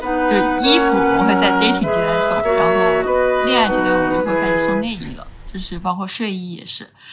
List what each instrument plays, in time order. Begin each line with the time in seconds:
0.00 bassoon B3, clarinet D#4, oboe B4, flute F#5
0.61 bassoon A#3, clarinet C#4, oboe C#5
0.92 oboe B4
1.19 bassoon F#3, oboe A#4
1.81 bassoon G#3, clarinet G#4, oboe B4, flute E5
2.42 bassoon A#3, clarinet F#4, oboe C#5
3.03 bassoon B3, oboe B4, flute D#5
3.62 bassoon B2, clarinet D#4, oboe F#4, flute B4
4.23 bassoon E3, clarinet E4, oboe G#4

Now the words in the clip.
就衣服我会在 dating 阶段送，然后恋爱阶段我就会开始送内衣了。就是包括睡衣也是，